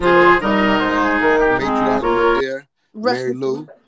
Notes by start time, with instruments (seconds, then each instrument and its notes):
0.00 bassoon F3, clarinet F4, oboe G#4, flute C5
0.40 bassoon G3, clarinet D#4, oboe A#4, flute D#5
0.79 bassoon G#3, flute C5
1.02 oboe G#4
1.20 bassoon D#3, flute A#4
1.39 oboe G4
1.59 bassoon G#3, clarinet C4, oboe D#4, flute G#4
2.01 bassoon A#3, clarinet F4, oboe A#4, flute C#5